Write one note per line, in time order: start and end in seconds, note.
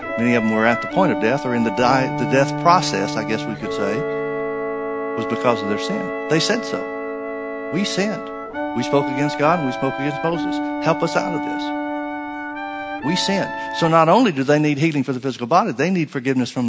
0.00 0.89 C#4
0.00 0.92 E4
0.00 13.88 A4
0.00 0.89 E5
0.89 1.78 D4
0.89 3.57 D4
0.89 3.58 F#5
1.79 3.58 D3
3.57 8.53 A3
3.57 8.50 C#4
3.57 8.53 E5
8.52 9.41 D4
8.52 9.42 D4
8.52 9.41 F#5
9.41 10.31 C#4
9.41 10.31 E4
9.41 10.31 G5
10.31 12.99 D4
10.31 13.01 D4
10.31 12.55 F#5
12.55 13.00 G5
13.01 13.91 C#4
13.01 13.91 E4
13.01 13.90 A5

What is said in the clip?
Many of them were at the point of death or in the die, the death process, I guess we could say, was because of their sin. They said so. We sinned. We spoke against God and we spoke against Moses. Help us out of this. We sinned. So not only do they need healing for the physical body, they need forgiveness from